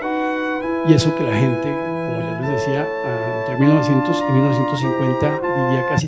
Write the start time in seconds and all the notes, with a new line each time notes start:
0.00 D#4 F#4 B4 F#5
0.60 E4 G#5
1.82 E3
2.42 A3 C#5 A5
3.59 D4 F4 D5
4.20 A#5
4.80 E4 G4 C5
5.41 F4 A5